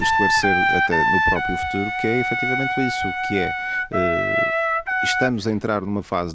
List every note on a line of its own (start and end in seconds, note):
0.00 0.42 A5
0.42 0.88 G5
0.91 1.35 A5
1.35 3.89 F#5
3.92 4.84 E5
4.86 5.32 F#5